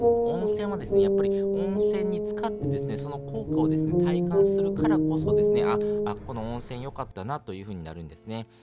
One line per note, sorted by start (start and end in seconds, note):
0.00 0.39 A#3
0.39 0.83 G#3
0.90 1.73 G3
1.73 2.60 G#3
2.62 3.47 C#3
3.47 3.91 D#3
3.91 4.32 F3
4.32 4.75 G3
4.77 5.21 D#3
5.25 6.11 G#3